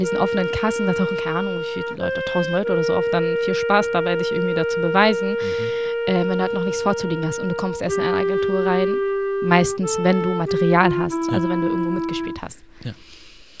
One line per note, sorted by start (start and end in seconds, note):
0.00 1.96 A#4
1.97 2.61 C5
2.61 7.83 A#4
7.86 9.80 G4
9.80 10.45 A4
10.45 10.78 G4
10.78 11.08 F4
11.08 12.38 E4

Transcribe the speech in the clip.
diesen offenen Castings. Da tauchen keine Ahnung, wie viele Leute, tausend Leute oder so auf. Dann viel Spaß dabei, dich irgendwie dazu beweisen, mhm. äh, wenn du halt noch nichts vorzulegen hast. Und du kommst erst in eine Agentur rein, meistens, wenn du Material hast. Ja. Also wenn du irgendwo mitgespielt hast. Ja.